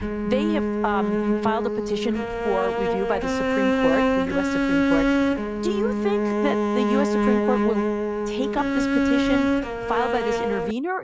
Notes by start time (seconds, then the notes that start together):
0.00 G#3
2.14 A#3
3.21 C4
4.30 C#4
5.36 G#3
8.58 C#4
9.62 A#3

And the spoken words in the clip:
They have um, filed a petition for review by the Supreme Court, the U.S. Supreme Court do you think that the U.S. Supreme Court will take up this petition filed by this intervener?